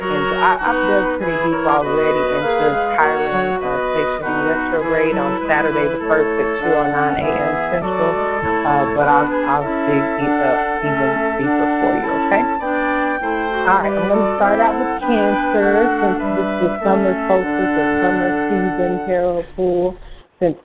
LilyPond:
<<
  \new Staff \with { instrumentName = "flute" } { \time 4/4 \tempo 4 = 100 cis''4 b'4. cis''8 dis''4 | f''4 fis''4 dis''4 b'4~ | b'2 cis''4 fis''4 | e''4 d''4 cis''4 b'4 |
e''4 fis''4 e''4 fis''4 | a''4 g''4.~ g''16 fis''16 d''4 | e''8 fis''8 g''4 fis''4 e''4~ | e''4 fis''2. | }
  \new Staff \with { instrumentName = "oboe" } { \time 4/4 ais'4 fis'4 gis'8 ais'8 b'4~ | b'4 cis''4 b'4 fis'4 | gis'8 a'8 b'4 a'2 | gis'4 a'2 fis'8 gis'8 |
a'1~ | a'4 d''4 c''4 b'8 a'8 | g'8 a'8 b'4 fis'4 b'4 | a'1 | }
  \new Staff \with { instrumentName = "clarinet" } { \time 4/4 fis'4 dis'4 e'4 fis'4 | gis'4 fis'2 dis'4 | e'2. d'8 cis'8 | b4 fis'4 e'4 d'4 |
e'4 d'4 cis'4 d'4 | e'4 d'4 e'8 fis'8 g'8 fis'8 | e'4 d'2. | cis'4 d'2. | }
  \new Staff \with { instrumentName = "bassoon" } { \time 4/4 fis4 b4 e4 b4 | ais8 gis8 ais8 fis8 b4 b,4 | e8 fis8 gis8 e8 a4 d4 | e4 fis8 gis8 a4 b4 |
cis'4 d'4 a4 d'4 | cis'4 b4 a4 g4 | c'4 b4 a4 g4 | a4 d2. | }
>>